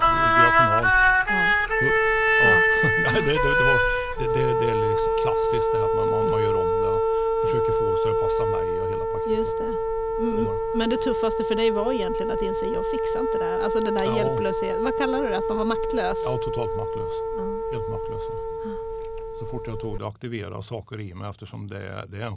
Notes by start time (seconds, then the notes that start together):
0.00 E4
0.82 F#4
1.26 G#4
1.69 A4
3.34 B4
4.16 A4